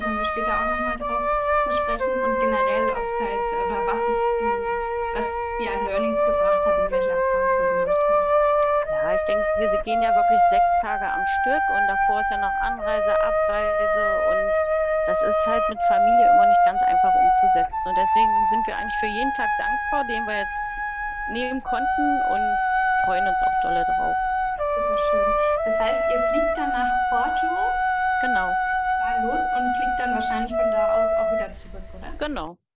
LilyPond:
\new Staff \with { instrumentName = "flute" } { \time 4/4 \tempo 4 = 61 dis''4 d''4 c''4 ais'4~ | ais'2 d''4 c''4 | d''4 dis''4 f''4 g''4~ | g''4 dis''2. |
f''4 fis''4 a''4 gis''4~ | gis''2 fis''2~ | fis''4 d''4 e''4 fis''4~ | fis''2. e''4 | }